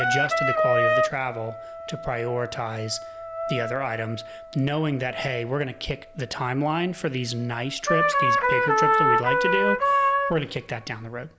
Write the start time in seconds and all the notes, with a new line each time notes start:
0.00 F#5
0.30 E5
0.56 D#5
1.10 E5
7.86 D5
8.12 C#5
8.42 B4
8.68 A4
9.24 B4
9.79 C#5